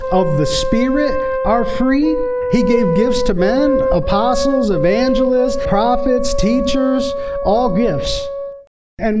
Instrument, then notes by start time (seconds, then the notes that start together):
horn
0.00 C5
2.01 B4
3.36 C5
4.01 C#5
4.69 C5
5.35 C#5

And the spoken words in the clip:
of the Spirit are free. He gave gifts to men, apostles, evangelists, prophets, teachers, all gifts. And